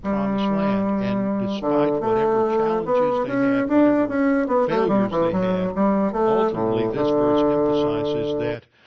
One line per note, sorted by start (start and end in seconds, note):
0.03 1.61 G3
1.61 2.00 D3
2.00 2.82 A3
2.85 3.25 B3
3.26 3.67 C#4
3.68 4.08 D4
4.08 4.47 C#4
4.47 4.67 B3
4.69 4.87 A3
4.87 5.08 G3
5.10 5.31 E3
5.32 5.73 F#3
5.75 6.12 G3
6.12 6.51 A3
6.51 6.92 A2
6.94 8.55 D3